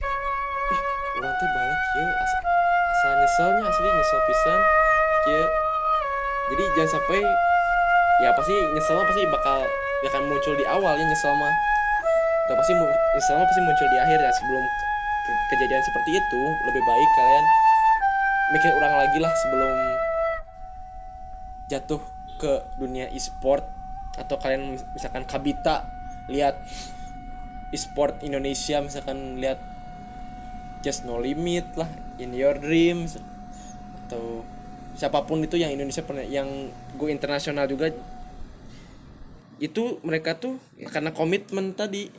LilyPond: \new Staff \with { instrumentName = "flute" } { \time 4/4 \tempo 4 = 50 cis''4 fis''4 f''4 dis''4~ | dis''4 cis''4 f''4 dis''4 | cis''4 gis''4 e''4 fis''4 | gis''2 a''4 g''4 |
e''4 fis''2.~ | fis''1~ | fis''1~ | fis''1 | }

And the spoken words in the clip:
Ih orang teh balik ya as asal nyeselnya asli nyesel pisan kia. Jadi jangan sampai ya pasti nyesel mah pasti bakal gak akan muncul di awal ya nyesel mah. Dan pasti nyesel mah pasti muncul di akhir ya sebelum ke- ke- kejadian seperti itu lebih baik kalian mikir ulang lagi lah sebelum jatuh ke dunia e-sport. Atau kalian mis- misalkan kabita lihat e-sport Indonesia misalkan lihat just no limit lah in your dreams atau siapa pun itu yang Indonesia pernah yang go internasional juga itu mereka tuh ya karena komitmen tadi.